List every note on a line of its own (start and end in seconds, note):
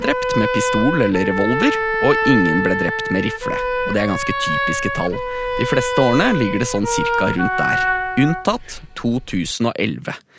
0.00 1.12 B4
1.12 3.39 A4
3.41 3.96 B4
3.96 5.10 C#5
5.11 6.81 B4
6.83 7.37 A#4
7.37 8.50 F#4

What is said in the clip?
drept med pistol eller revolver, og ingen ble drept med rifle. Og det er ganske typiske tall. De fleste årene ligger det sånn cirka rundt der. Unntatt 2011.